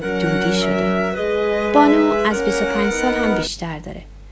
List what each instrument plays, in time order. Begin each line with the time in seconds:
0.00 cello F#3, horn C#4, clarinet A#4, violin F#5
0.60 violin E5
1.12 cello G#3, horn G#4, clarinet B4, violin D#5
1.74 violin E5
2.30 cello A#3, horn C#4, clarinet A#4, violin F#5
2.88 cello B3, horn D#4